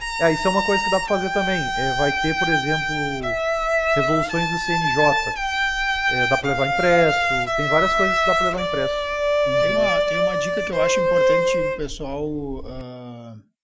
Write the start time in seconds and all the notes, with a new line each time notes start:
0.00 A#5
1.07 G5
3.22 E5
4.29 A5
5.35 G5
6.44 F5
7.47 E5
8.57 D5
10.72 C5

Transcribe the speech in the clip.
É, isso é uma coisa que dá para fazer também. É, vai ter, por exemplo, resoluções do CNJ. É, dá para levar impresso, tem várias coisas que dá para levar impresso. Tem uma, tem uma dica que eu acho importante o pessoal uh,